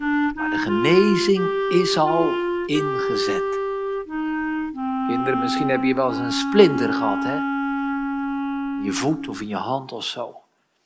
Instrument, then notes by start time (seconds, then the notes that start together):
clarinet
0.00 D4
0.33 D#4
0.66 F4
1.32 G4
2.03 F4
2.71 G4
4.05 D#4
4.73 C4
6.04 C#4